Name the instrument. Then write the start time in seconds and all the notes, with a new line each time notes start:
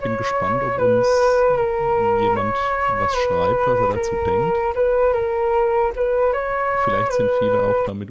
flute
0.00 C#5
0.78 B4
1.57 A#4
2.35 C#5
3.14 B4
3.94 A#4
4.74 B4
5.13 A#4
5.95 B4
6.33 C#5
7.09 B4